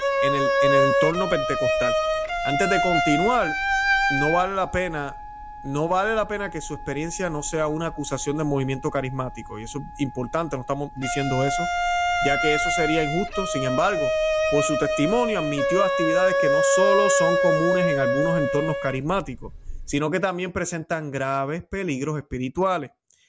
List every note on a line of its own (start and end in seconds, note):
0.00 1.13 C#5
1.14 2.27 D#5
2.28 3.39 F5
3.39 4.52 G5
4.52 11.01 G#5
11.01 13.28 F5
13.32 15.57 D#5
15.57 18.97 C#5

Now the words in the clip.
en el, en el entorno pentecostal. Antes de continuar, no vale la pena no vale la pena que su experiencia no sea una acusación del movimiento carismático. Y eso es importante, no estamos diciendo eso, ya que eso sería injusto. Sin embargo, por su testimonio admitió actividades que no solo son comunes en algunos entornos carismáticos, sino que también presentan graves peligros espirituales.